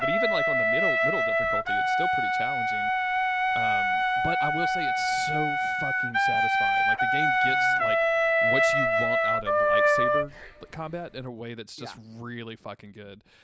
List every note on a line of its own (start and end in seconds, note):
0.00 1.64 E5
1.65 6.13 F#5
6.13 6.96 G5
6.98 7.79 F#5
7.79 9.44 E5
9.45 10.27 D5